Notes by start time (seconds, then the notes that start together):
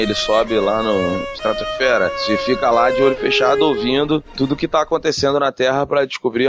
0.00 D#5
0.47 C#5
1.39 D#5
1.81 C#5
2.71 C5
3.16 G#4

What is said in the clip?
Ele sobe lá no estratosfera. Se fica lá de olho fechado ouvindo tudo que tá acontecendo na Terra para descobrir